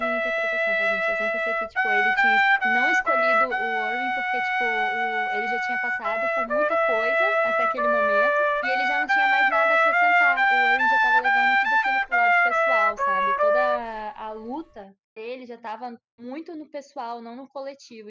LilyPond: \new Staff \with { instrumentName = "trumpet" } { \time 4/4 \tempo 4 = 139 e''1 | fis''4 g''4 fis''4 e''4 | fis''1~ | fis''2 e''4 d''8 e''8~ |
e''2 d''2 | fis''4 g''4 e''4 f''4 | g''4 a''4 g''4 a''8 g''8 | f''4 e''4 cis''4 d''4 | }